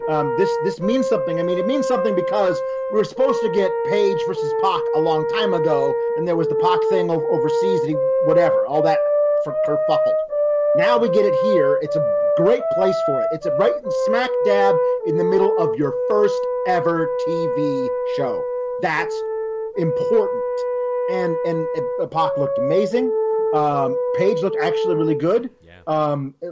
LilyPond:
\new Staff \with { instrumentName = "horn" } { \time 4/4 \tempo 4 = 76 ais'4 c''2. | ais'4. a'8 ais'2 | a'4 ais'4 c''4 d''4 | dis''4 d''4 c''4 d''4 |
e''4 d''8 c''8 b'4 a'4 | b'1 | a'4 b'2. | cis''4 a'4 b'4 a'4 | }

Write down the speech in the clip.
Um, this this means something. I mean, it means something because we were supposed to get Page versus Pac a long time ago, and there was the Pac thing over, overseas, and he whatever, all that for kerfuffle. Now we get it here. It's a great place for it. It's right smack dab in the middle of your first ever TV show. That's important. And and uh, Pac looked amazing. Um, Page looked actually really good. Yeah. Um,